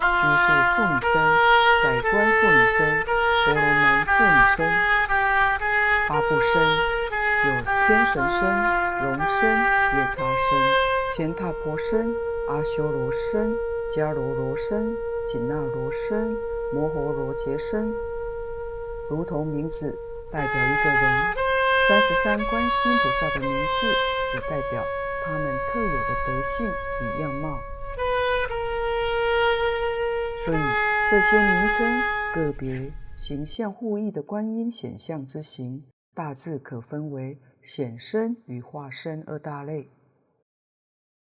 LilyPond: \new Staff \with { instrumentName = "oboe" } { \time 4/4 \tempo 4 = 59 f'4 ais'4 a'4 ais'8 gis'8 | g'8 gis'8 g'8 gis'8 ais'4 gis'8 g'8 | f'4 g'4 c''4 ais'4~ | ais'1~ |
ais'1 | gis'4 c''4 cis''4 c''4 | cis''2.~ cis''8 b'8 | ais'2 gis'2 | }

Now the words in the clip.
居士妇女身、宰官妇女身、婆罗门妇女身，八部身有天神身、龙身、夜叉身、乾闥婆身、阿修罗身、迦罗罗身、紧那罗身、摩诃罗伽身，如同名字代表一个人，三十三观世音菩萨的名字也代表他们特有的德性与样貌。所以，这些名称个别形象互异的观音显相之行，大致可分为显身与化身二大类。